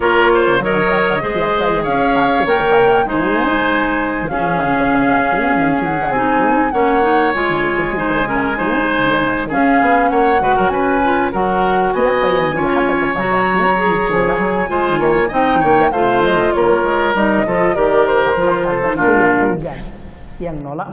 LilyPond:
<<
  \new Staff \with { instrumentName = "flute" } { \time 4/4 \tempo 4 = 98 cis''4 dis''2 f''4 | g''4 gis''2 f''4~ | f''4. fis''8 gis''4 fis''4 | gis''2.~ gis''8 f''8~ |
f''8 fis''4 gis''4 fis''4 gis''8~ | gis''4. ais''4. gis''4~ | gis''4 g''4 f''8 dis''8 cis''4 | dis''4 d''8 c''4. ais'4 | }
  \new Staff \with { instrumentName = "oboe" } { \time 4/4 ais'8 c''8 cis''4 c''4 cis''4~ | cis''4 c''2 gis'4~ | gis'2. cis''4~ | cis''4 c''8 ais'8 c''4. gis'8~ |
gis'8 cis''8 b'16 ais'16 b'4 ais'4 dis''8~ | dis''8 cis''2.~ cis''8 | c''8 cis''8 dis''8 cis''8 c''4 ais'4~ | ais'8 a'8 ais'4. a'8 f'4 | }
  \new Staff \with { instrumentName = "clarinet" } { \time 4/4 f'4 ais'4 gis'2 | ais'4 dis'2 cis'4~ | cis'2 dis'4 cis'8 dis'8 | f'4 dis'8 cis'8 dis'4. cis'8~ |
cis'4 fis'4 f'8 fis'4.~ | fis'8 f'4 fis'4 gis'4. | f'4 dis'4 f'2 | dis'8 f'8 g'4 f'8. dis'16 d'4 | }
  \new Staff \with { instrumentName = "bassoon" } { \time 4/4 ais4 fis4 gis4 cis'4 | ais4 gis2 cis'4~ | cis'2 c'4 ais4 | gis2.~ gis8 cis'8 |
b8 ais8 gis16 fis16 cis'4 fis4 b8~ | b8 cis'4 fis4. f8 fis8 | gis8 ais8 c'8 ais8 a4 ais8 gis8 | g8 f8 dis4 f4 ais,4 | }
>>